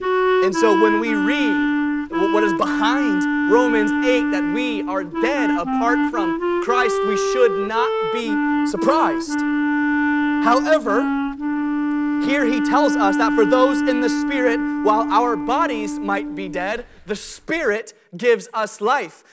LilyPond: \new Staff \with { instrumentName = "clarinet" } { \time 4/4 \tempo 4 = 115 fis'4 e'4 d'2 | e'4 d'2.~ | d'4.~ d'16 e'8 d'8 c'8 d'8 e'16~ | e'16 f'8 g'2 a'4 d'16~ |
d'8. e'4 d'2~ d'16~ | d'8. cis'4 d'2~ d'16~ | d'1~ | d'1 | }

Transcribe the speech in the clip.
And so when we read what is behind Romans 8, that we are dead apart from Christ, we should not be surprised. However, here he tells us that for those in the Spirit, while our bodies might be dead, the Spirit gives us life.